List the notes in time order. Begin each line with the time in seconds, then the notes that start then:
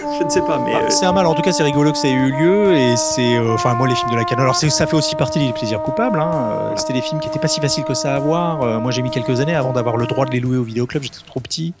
0.00 D4
2.29 D#4
3.46 F4
4.63 D#4